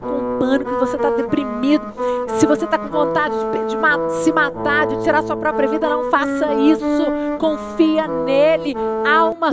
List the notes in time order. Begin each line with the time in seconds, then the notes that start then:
0.01 B2
0.64 B3
0.97 A#3
1.27 G#3
1.96 B3
2.26 A3
2.57 G#3
2.89 E3
3.25 A3
3.87 E3
4.53 A2
5.49 A3
5.79 B3
6.14 C#4
6.45 A3
6.79 D4
7.40 G#3
8.04 E3
8.73 A3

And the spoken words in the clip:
com pânico, você está deprimido, se você está com vontade de, de, se matar, de tirar sua própria vida, não faça isso. Confia nele. Há uma